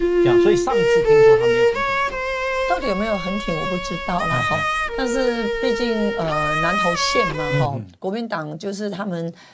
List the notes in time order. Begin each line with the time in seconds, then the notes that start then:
0.00 F4
0.70 A#4
1.04 A4
1.40 A#4
1.74 C#5
2.10 C5
2.81 C#5
4.19 D#5
4.88 A#4
6.30 D#5
6.95 C#5
7.33 B4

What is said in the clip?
这样，所以上次听说他没有很挺他，到底有没有很挺我不知道啦。哈，但是毕竟呃南投县嘛哈，国民党就是他们。